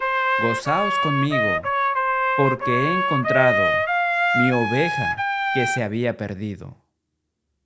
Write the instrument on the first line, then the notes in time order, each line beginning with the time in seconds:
trumpet
0.00 C5
0.65 C#5
1.30 D#5
1.63 C#5
1.94 C5
2.60 C#5
3.23 D#5
3.86 F5
4.51 G#5
5.17 G5